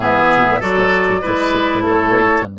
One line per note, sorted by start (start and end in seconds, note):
0.00 0.60 E3
0.00 0.60 B3
0.00 0.59 G#4
0.00 0.61 E5
0.59 1.23 F#3
0.59 1.22 F#4
0.59 1.21 A4
0.59 1.84 D5
1.21 1.80 G#3
1.21 2.45 E4
1.21 1.83 B4
1.80 2.41 A3
1.80 2.45 A4
1.88 2.45 C#5